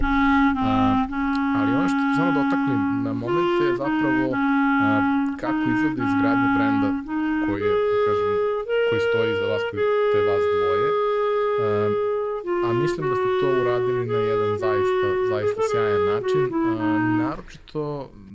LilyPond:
\new Staff \with { instrumentName = "clarinet" } { \time 4/4 \tempo 4 = 111 cis'4 c'4 cis'2~ | cis'2 f'4 dis'4 | cis'2 dis'4 cis'4~ | cis'4 dis'4 gis'2 |
ais'2 gis'2~ | gis'2. f'4 | fis'2 gis'4 fis'4~ | fis'8 gis'16 a'16 gis'4 fis'8 e'8 dis'4 | }